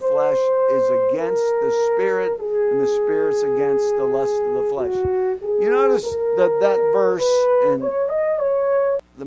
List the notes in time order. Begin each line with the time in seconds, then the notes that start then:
0.00 C5
1.18 A#4
2.39 G#4
4.77 F#4
5.41 G#4
6.03 A#4
7.17 B4
7.79 C#5
8.08 D#5
8.38 C#5